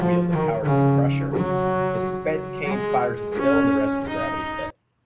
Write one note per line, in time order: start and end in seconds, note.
0.00 0.33 F3
0.33 0.66 D#3
0.66 1.33 C#3
1.36 2.69 F#3
2.69 3.37 G#3
3.38 4.06 C#4
4.07 4.70 D#4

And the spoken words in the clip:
wheel that powers the crusher. The spent cane fires the still, and the rest is gravity fed.